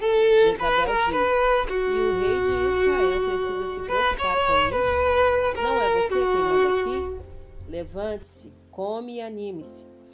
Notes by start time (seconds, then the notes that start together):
0.00 A4
0.59 B4
0.86 A#4
1.12 B4
1.69 F#4
3.88 B4
4.18 C#5
4.71 B4
5.55 A#4
6.09 F#4